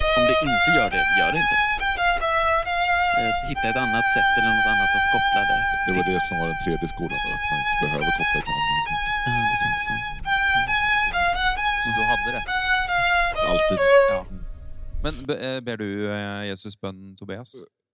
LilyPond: \new Staff \with { instrumentName = "violin" } { \time 4/4 \tempo 4 = 135 dis''4 f''4 g''4 gis''4 | g''8 f''8 e''4 f''2 | g''1~ | g''1 |
gis''2 g''8 gis''8 ais''4 | gis''2. g''4 | gis''4 f''8 fis''8 gis''2 | fis''4 f''4 dis''4 cis''4 | }